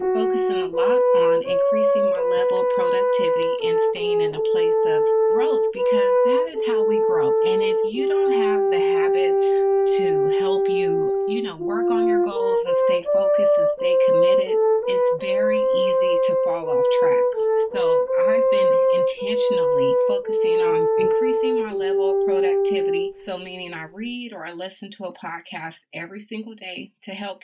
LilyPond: \new Staff \with { instrumentName = "horn" } { \time 4/4 \tempo 4 = 83 fis'4 b'4 cis''4 b'4~ | b'4 a'8 gis'8 a'2 | b'4 a'2 g'4~ | g'1 |
f'4 ais'8 c''8 d''4 c''4 | a'8 b'8 c''2 b'4 | a'8 b'8 c''4. b'4. | a'2 g'2 | }